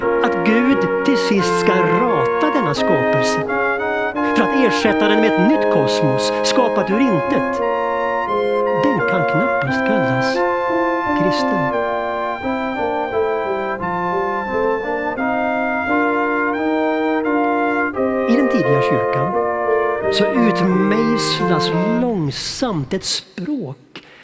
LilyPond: <<
  \new Staff \with { instrumentName = "trumpet" } { \time 4/4 \tempo 4 = 87 ais'2 c''4 cis''4 | dis''4 f''8 fis''8 gis''4 g''4 | gis''2. ais''4 | c'''8 ais''8 f''4 g''4 a''4~ |
a''4 g''2. | a''2 f''2 | g''4 f''4 dis''2 | d''4 dis''8 d''8 c''2 | }
  \new Staff \with { instrumentName = "horn" } { \time 4/4 f'4 ais'4 a'4 ais'4 | gis'2 ais'2 | c''2 cis''2 | c''4 cis''4 c''2 |
d''2 c''2~ | c''2. ais'4~ | ais'2 c''2 | ais'2. a'4 | }
  \new Staff \with { instrumentName = "trombone" } { \time 4/4 cis'2 f'2 | dis'4 cis'8 dis'8 f'4 dis'4~ | dis'2 f'2~ | f'2 e'4 f'4~ |
f'2 e'8 d'8 e'4 | f'4 c'8 d'8 dis'4 f'4 | dis'4 f'4 g'4 f'4~ | f'4 dis'8 f'8 g'4 f'8 dis'8 | }
  \new Staff \with { instrumentName = "tuba" } { \time 4/4 ais4 fis4 f4 ais4 | c'4 cis'4 d'4 dis'4 | gis2 cis'8 c'8 ais4 | gis4 ais4 c'4 f'8 e'8 |
d'8 c'8 ais4 c'8 ais8 a8 g8 | f8 g8 a8 ais8 c'4 d'4 | dis'4 d'4 c'8 ais8 a4 | ais8 a8 g8 f8 dis4 f4 | }
>>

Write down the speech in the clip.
att Gud till sist ska rata denna skapelse för att ersätta den med ett nytt kosmos skapat ur intet den kan knappast kallas kristen. I den tidiga kyrkan så utmejslas långsamt ett språk